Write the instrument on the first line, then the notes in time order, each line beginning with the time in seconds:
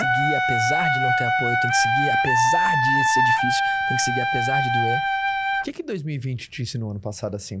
trumpet
0.00 F#5
1.70 G5
2.26 A5
3.38 G5